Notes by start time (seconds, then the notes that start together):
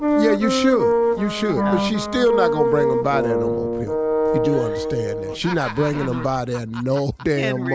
0.00 D4
0.40 C4
0.77 A#3
1.15 G#3
1.55 G3
1.92 G#3
2.26 A#3
3.09 A#2
3.85 D#3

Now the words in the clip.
Yeah, you should. You should. Yeah. But she's still not gonna bring them by there no more, pimp. You do understand that. She's not bringing them by there no damn Henry.